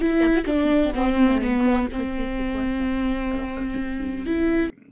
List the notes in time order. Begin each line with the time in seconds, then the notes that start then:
0.00 E4
0.45 D4
0.94 C4
1.41 B3
1.92 C4
4.25 E4